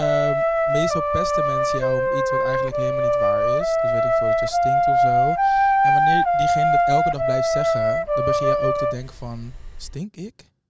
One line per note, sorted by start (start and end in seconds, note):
0.00 0.90 E5
0.90 1.79 D5
1.80 2.70 C5
2.71 3.59 D5
3.59 4.49 E5
4.50 5.36 F5
5.36 6.24 G5
6.24 7.14 F5
7.16 8.06 E5
8.06 8.96 D5